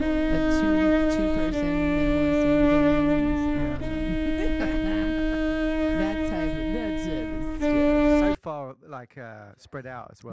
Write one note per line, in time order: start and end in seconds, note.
0.00 1.51 D#4
1.51 3.79 D4
3.80 7.59 D#4
7.59 8.35 D4